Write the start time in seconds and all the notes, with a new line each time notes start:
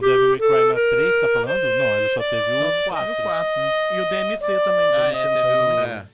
0.01 G4
0.39 A4
0.74 A#4
1.45 C5
2.19 D5
2.93 D#5
4.40 D5
5.12 D#5